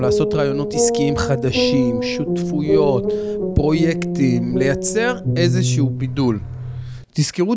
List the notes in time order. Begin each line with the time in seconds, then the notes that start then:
0.00 G#3
0.73 A#3
1.54 B3
2.25 F3
2.66 G3
3.02 G#3
3.40 F#3
3.73 F3
4.52 F#3
5.24 B2